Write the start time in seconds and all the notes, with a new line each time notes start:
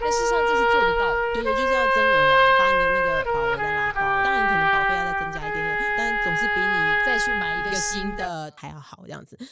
0.00 A#4
1.44 C5
3.25 A#4
3.57 G#4
3.95 G4
5.41 G#4